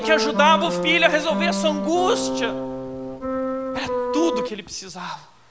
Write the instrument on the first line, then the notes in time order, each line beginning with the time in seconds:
bassoon
0.00 A3
0.32 G3
0.64 F3
1.29 G3
1.92 C3
3.19 C4
3.85 B3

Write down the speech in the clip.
que ajudava o filho a resolver a sua angústia. Tudo que ele precisava,